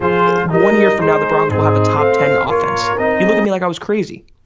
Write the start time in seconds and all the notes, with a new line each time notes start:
0.00 F3 F4 G#4 C5
0.49 G3 D#4 A#4 D#5
0.99 G#3 G#4 C5
1.48 G#2 C4 D#4 G#4
1.95 A3 C5 F5
2.47 A#3 F4 A#4 C#5
2.98 C4 D#4 D#5
3.22 G#4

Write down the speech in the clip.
one year from now, the Broncos will have a top 10 offense. You look at me like I was crazy.